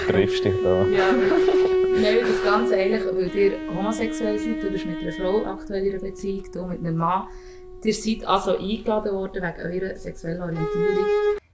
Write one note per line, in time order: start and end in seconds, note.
0.00 3.24 F#4
3.27 5.69 D#4
5.69 10.56 F#4
10.56 11.37 G#4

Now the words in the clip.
triffst dich da. Ja, weil, nein, das Ganze eigentlich, weil ihr homosexuell seid, du bist mit einer Frau aktuell in einer Beziehung, du mit einem Mann. Ihr seid also eingeladen worden wegen eurer sexuellen Orientierung.